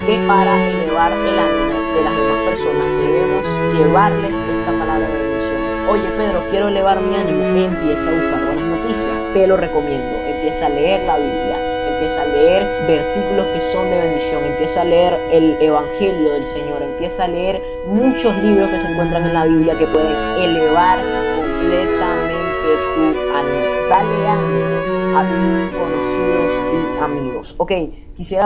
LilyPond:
<<
  \new Staff \with { instrumentName = "violin" } { \time 4/4 \tempo 4 = 70 cis''4 d''4 cis''4 b'4~ | b'4 cis''2. | dis''4 e''4 fis''2~ | fis''1~ |
fis''1~ | fis''4 gis''2 fis''4~ | fis''4 e''2 d''4 | cis''2 b'2 | }
  \new Staff \with { instrumentName = "violin" } { \time 4/4 a'4 b'4 a'2 | gis'4 a'2.~ | a'4 gis'4 cis''4 b'4~ | b'1~ |
b'1~ | b'2. cis''4 | b'8 a'8 gis'4 cis''4 b'4~ | b'4 ais'4 fis'2 | }
  \new Staff \with { instrumentName = "viola" } { \time 4/4 fis'4 e'2 fis'4 | e'1 | fis'4 e'2 dis'4~ | dis'1~ |
dis'1~ | dis'4 e'2. | dis'4 e'4 fis'2 | g'4 fis'8 e'8 d'2 | }
  \new Staff \with { instrumentName = "cello" } { \time 4/4 fis4 gis4 a4 d4 | e4 a,4 a2 | gis8 fis8 cis'4 a4 b4~ | b1~ |
b1~ | b4 e'4 e4 a4 | b4 cis'8 b8 ais4 b4 | e4 fis4 b,2 | }
>>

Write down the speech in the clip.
que para elevar el ánimo de las demás personas, debemos llevarles esta palabra de bendición. Oye Pedro, quiero elevar mi ánimo. Empieza a buscar buenas noticias. Te lo recomiendo. Empieza a leer la Biblia. Empieza a leer versículos que son de bendición. Empieza a leer el Evangelio del Señor. Empieza a leer muchos libros que se encuentran en la Biblia que pueden elevar completamente tu ánimo. Dale ánimo a tus conocidos y amigos. Ok, quisiera